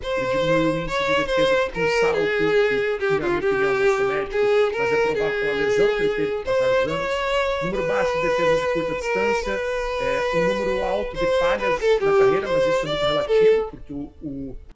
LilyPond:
\new Staff \with { instrumentName = "violin" } { \time 4/4 \tempo 4 = 140 c''2 cis''4 c''4 | ais'4 gis'2 g'8 f'8 | g'2 gis'4 ais'4 | gis'2. c''4 |
cis''2 b'2~ | b'4 ais'4 b'2~ | b'2 c''4 b'8 a'8 | g'4 c''4 d''4 a'4 | }